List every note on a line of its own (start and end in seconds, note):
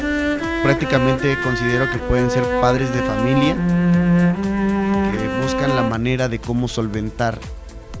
0.00 0.39 D4
0.39 0.78 E4
0.82 1.18 C4
1.18 1.97 F4
1.98 2.77 B3
2.79 3.56 C4
3.56 4.35 F3
4.35 5.14 G3
5.15 5.91 C4